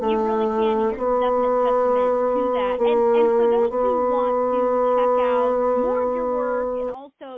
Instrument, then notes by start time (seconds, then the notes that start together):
bassoon
0.00 A3
0.97 B3
2.77 A#3
3.70 B3